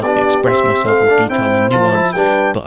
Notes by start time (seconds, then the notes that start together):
0.00 B3 D4 G4 D5
0.43 C4 E5
0.85 A3 A4 F5
1.09 D4
1.29 C4 E4 C5 G5
1.70 F3 F4 A5
1.93 E4
2.11 G3 D4 B4 G5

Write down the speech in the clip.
i can express myself with detail and nuance but